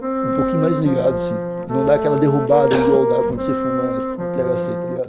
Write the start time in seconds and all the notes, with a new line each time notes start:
0.00 C4
0.83 F3
1.67 A3
2.48 A#3
3.36 C4
4.17 F3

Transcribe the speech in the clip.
um pouquinho mais ligado, assim. Não dá aquela derrubada igual dá quando você fuma THC, tá ligado?